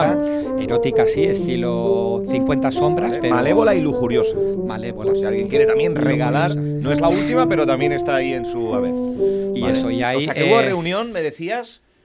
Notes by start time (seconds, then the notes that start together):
0.00 D4
0.45 C4
0.69 A#3
0.90 A3
1.15 G3
1.38 F3
1.83 G3
2.27 C4
2.75 F4
3.18 E4
3.45 D4
3.66 C4
3.90 B3
4.11 A3
4.34 G3
4.56 F#3
5.02 G3
5.52 A3
5.94 D3
6.86 D4
7.31 E4
7.80 F4
8.70 B3
9.17 G3
9.63 C4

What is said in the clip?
digamos. Erótica, sí, estilo 50 sombras, Vale, pero Malévola y lujuriosa. malévola. Por si alguien quiere también regalar, lujuriosa. no es la última, pero también está ahí en su haber. Y Vale. eso, y ahí O sea, que hubo eh, reunión, me decías.